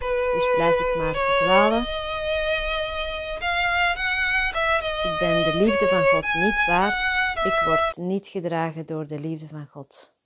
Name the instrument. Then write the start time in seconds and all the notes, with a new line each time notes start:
violin
0.01 B4
1.13 C#5
1.70 D#5
3.41 F5
3.95 F#5
4.53 E5
4.81 D#5
5.67 C#5
6.22 G#5
6.81 F#5
7.36 E5